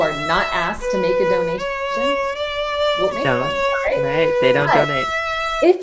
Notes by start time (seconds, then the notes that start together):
0.00 E5
0.80 B4
1.58 C#5
2.36 D5
3.11 C#5
3.91 B4
4.67 E5